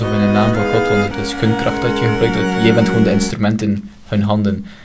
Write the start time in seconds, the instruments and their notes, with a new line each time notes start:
0.00 cello B3, viola D#4, violin F#4 D#5
0.54 violin G#4 F5
1.09 cello A#3, viola C#4, violin A#4 F#5
1.68 cello G#3
2.19 cello F#3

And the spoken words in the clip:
of in de naam van God, want het is hun kracht dat je gebruikt. Dat, jij bent gewoon de instrument in hun handen.